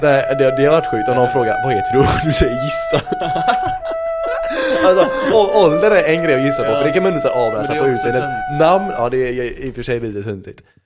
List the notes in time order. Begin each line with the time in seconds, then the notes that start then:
0.00 E5
0.76 F#5
2.24 E5
3.03 F#5
3.79 E5
4.55 C5
5.32 D5
6.07 E5
7.56 F#5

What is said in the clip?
nej det, det har varit sjukt om någon frågar vad heter du? Du säger gissa. Alltså, ålder är en grej att gissa på, Ja. för det kan man ändå avläsa på utseendet. Namn, ja det är i och för sig lite töntigt.